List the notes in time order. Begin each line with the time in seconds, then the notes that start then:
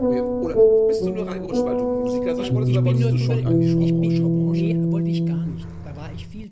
0.00 B3
0.54 A3
1.00 F#3
1.52 B3
2.49 B2
3.46 E3